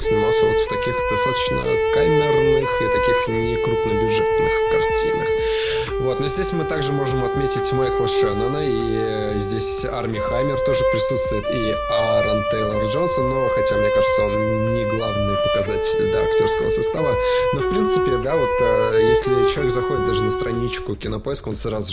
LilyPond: \new Staff \with { instrumentName = "violin" } { \time 4/4 \tempo 4 = 92 a'4 b'4. a'4. | b'4 a'2.~ | a'4 g'2.~ | g'2.~ g'8 c''8~ |
c''4. d''2 c''8~ | c''2. d''4 | a'2 b'4 fis'4 | b'4 a'8 g'8 fis'2 | }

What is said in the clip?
снимался вот в таких достаточно камерных и таких не крупнобюджетных картинах. Вот, но здесь мы также можем отметить Майкла Шеннона, и здесь Арми Хаймер тоже присутствует, и Аарон Тейлор Джонсон, но хотя, мне кажется, он не главный показатель, да, актерского состава, но, в принципе, да, вот а, если человек заходит даже на страничку Кинопоиска, он сразу